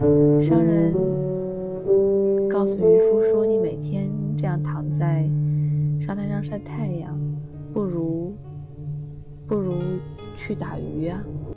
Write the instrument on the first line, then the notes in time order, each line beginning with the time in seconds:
tuba
0.00 D3
0.47 E3
0.92 F#3
1.85 G3
2.80 A3
3.69 D3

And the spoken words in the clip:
商人。告诉渔夫说：“你每天这样躺在沙滩上晒太阳，不如不如去打鱼啊，